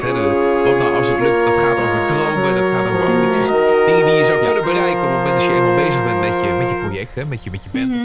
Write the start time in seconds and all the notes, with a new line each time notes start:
0.00 C#3 F4 G#4 C#5
1.19 A#3 A#4
1.77 G#3
2.34 F#3 F#4
2.91 F3
3.47 D#3 D#5
4.63 F3 F4 C5